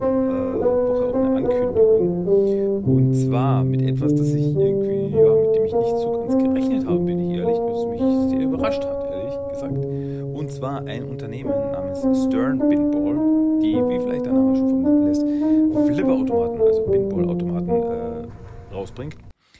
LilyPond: \new Staff \with { instrumentName = "tuba" } { \time 4/4 \tempo 4 = 105 c'4 b4 c'8 b8 a8 f8 | g4 c2 d4 | g4 a4 ais4 c'4 | f4 ais4 c'4 cis'4~ |
cis'4 cis2. | cis'4 c'4 d'4 dis'4 | b4 c'4 d'4 dis'8 d'8 | c'8 ais8 a8 g8 f4 ais4 | }